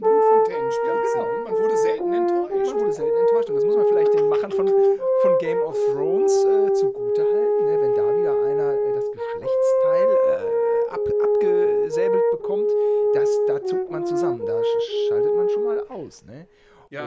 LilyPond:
\new Staff \with { instrumentName = "horn" } { \time 4/4 \tempo 4 = 121 a'4 ais'2 a'4 | f'4 g'8 gis'8 ais'4 gis'4~ | gis'4 g'4 c''4 ais'8 gis'8 | g'2 gis'2~ |
gis'2~ gis'8 ais'8 c''4~ | c''4 ais'4 gis'2 | ais'4 gis'2~ gis'8 fis'8 | f'4 ais'4 gis'2 | }